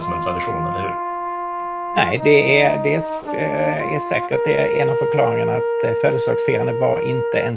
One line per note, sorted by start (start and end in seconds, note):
0.00 2.14 F4
2.15 3.22 D#4
3.25 3.78 D4
3.78 4.31 F4
4.31 7.52 A#4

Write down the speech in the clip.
som en tradition, eller hur? Nej, det är, det är, eh, är säkert det är en av förklaringarna att eh, födelsedagsfirande var inte en